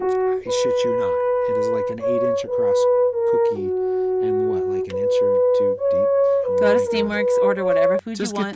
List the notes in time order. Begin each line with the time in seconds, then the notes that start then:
0.00 F#4
0.45 B4
1.99 C#5
2.47 B4
3.13 A#4
3.55 F#4
4.90 B4
5.77 C#5
6.43 B4
6.86 A#4
7.13 B4
7.56 C#5